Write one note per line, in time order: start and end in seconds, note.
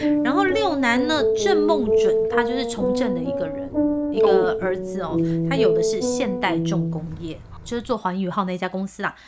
0.00 0.46 D4
0.49 0.94 C#4
0.94 1.17 B3
1.18 1.38 A3
1.38 1.84 G#3
1.85 2.31 A3
2.31 2.77 A#3
2.79 3.23 B3
3.23 3.70 C#4
3.74 4.14 D4
4.14 4.60 A3
4.61 5.07 F#3
5.10 5.55 E3
5.55 6.00 A3
6.00 6.46 B3
6.46 6.92 E3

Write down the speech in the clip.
然后六男呢，郑梦准，他就是从政的一个人。一个儿子哦，他有的是现代重工业，就是做环宇号那家公司啦。